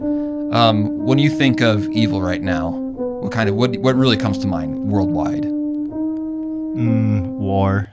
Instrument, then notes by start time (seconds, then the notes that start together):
tuba
0.00 D4
0.99 D#4
1.94 D4
2.44 C4
2.97 B3
3.42 G3
3.93 C4
4.90 D4
5.91 D#4
6.85 C4